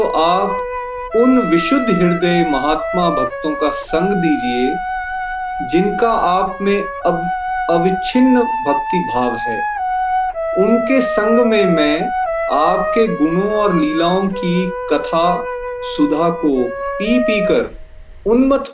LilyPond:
\new Staff \with { instrumentName = "flute" } { \time 4/4 \tempo 4 = 109 b'2 e''2 | fis''4 e''8 d''8 cis''4 fis''4~ | fis''2.~ fis''8. cis''16~ | cis''8. fis''2 a''4~ a''16~ |
a''8. gis''4 fis''4 e''4 dis''16~ | dis''8. e''4 fis''8 e''8 dis''4 cis''16~ | cis''2 b'2~ | b'2 cis''4 dis''4 | }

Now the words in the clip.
आप उन विशुद्ध हृदय महात्मा भक्तों का संग दीजिए, जिनका आप में अब अविच्छिन्न भक्ति भाव है। उनके संग में मैं आपके गुणों और लीलाओं की कथा सुधा को पी पी कर उन्मत